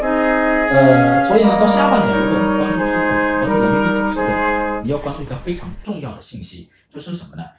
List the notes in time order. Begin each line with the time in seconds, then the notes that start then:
0.00 C4 D#4 G#4 D#5
0.68 C#4 F5
1.37 G3 A#3 A#4 D#5
2.08 D#4 C#5
2.77 G#3 G#4 C5
3.45 G3 A#4
4.15 G#3 G#4 C5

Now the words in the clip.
呃，所以呢，到下半年，如果我们关注出口的人，关注人民币走势的人啊，你要关注一个非常重要的信息，就是什么呢？